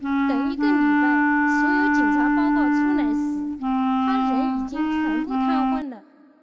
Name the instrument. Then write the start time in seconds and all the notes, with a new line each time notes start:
clarinet
0.00 C#4
0.55 D4
3.59 C4
4.71 D#4
5.26 C4